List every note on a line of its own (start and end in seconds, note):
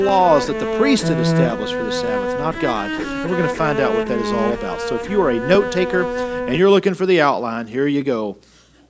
0.00 0.21 C4
0.21 0.47 B3
0.47 0.98 A3
1.01 1.50 E3
1.50 2.51 B3
2.53 2.76 E4
2.76 3.02 D#4
3.03 3.28 C#4
3.28 3.54 B3
3.57 4.07 A3
4.07 4.54 G#3
4.54 5.05 A#3
5.08 6.59 B3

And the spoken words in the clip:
laws that the priest had established for the Sabbath, not God. And we're going to find out what that is all about. So if you are a note taker and you're looking for the outline, here you go.